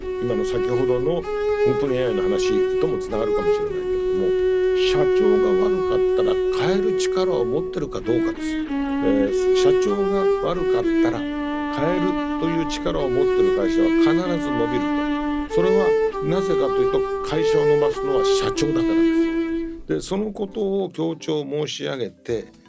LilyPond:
\new Staff \with { instrumentName = "viola" } { \time 4/4 \tempo 4 = 97 fis'2 gis'4 fis'4~ | fis'4 gis'4 fis'2~ | fis'1~ | fis'4 e'8 dis'8 cis'4 fis'4 |
g'4 fis'8 e'8 d'2~ | d'4 fis'4 e'4 d'4~ | d'4 a'4 g'2 | a'4 g'4 e'2 | }